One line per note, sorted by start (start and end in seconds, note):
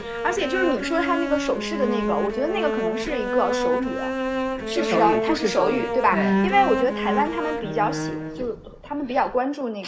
0.00 0.38 A#3
0.40 0.78 C4
0.79 1.54 C#4
1.54 2.30 G#3
2.30 3.06 A3
3.08 3.83 B3
3.83 4.59 C4
4.60 5.36 A3
5.36 6.11 A#3
6.11 6.49 G3
6.49 6.87 C4
6.88 7.26 G#3
7.26 7.62 A#3
7.62 8.38 D#3